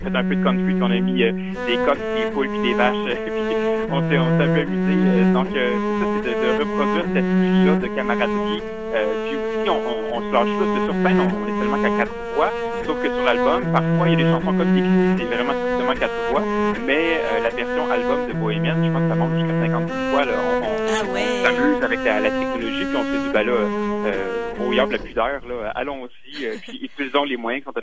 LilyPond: \new Staff \with { instrumentName = "cello" } { \time 4/4 \tempo 4 = 77 fis2 b8 a8 gis4 | a4 e4 fis4 gis4 | a8 gis8 fis4 gis4 a4~ | a4 gis4 fis8 gis4 ais8~ |
ais8 b4 e4 fis4 b8~ | b8 ais8 gis8 ais4 b4 e8~ | e4. c'8 b8 a8 b4 | c'4 cis'4 gis4 ais8 gis8 | }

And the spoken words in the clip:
fait un peu de country puis on a mis euh, des coqs, des poules puis des vaches. puis on s'est, on s'est un peu amusé. donc, c'est ça, c'est de, de, reproduire de camaraderie. puis aussi, on, on, se lâche là. Sur scène, on, est seulement qu'à quatre voix. Mm. Sauf que sur l'album, parfois, il y a des chansons comme Dixie c'est vraiment strictement quatre voix. Mais euh, la version album de Bohemian, je pense que ça monte jusqu'à 52 voix. Là. On, ah s'amuse avec la, technologie, puis on s'est dit, ben là, euh, au yard la pudeur, là, allons-y, euh, puis utilisons les moyens qui sont à